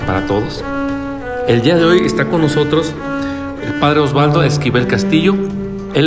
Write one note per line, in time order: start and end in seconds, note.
0.00 0.58 D4
0.60 1.20 C#4
1.20 1.77 B3
1.77 2.37 A3
2.37 2.96 D4
2.98 3.57 C#4
3.59 4.16 D4
4.16 4.75 D3
4.76 5.95 G3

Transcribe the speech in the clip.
para todos. El día de hoy está con nosotros el padre Osvaldo Esquivel Castillo. Él